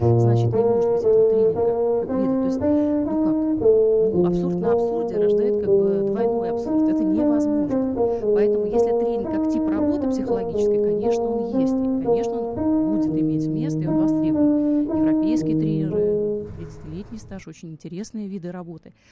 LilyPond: \new Staff \with { instrumentName = "tuba" } { \time 4/4 \tempo 4 = 117 ais,4 ais4 a4 ais4 | c'4 d'4 dis'4 a4 | f4 ais4 gis4 g4 | ais4 dis'4 d'4 c'8 ais8 |
gis4 ais4 dis'4 d'8 c'8 | ais8 gis4 ais4 c'4 ais8~ | ais8 dis'4 dis4. dis'4 | d'4 dis'4 dis4 gis4 | }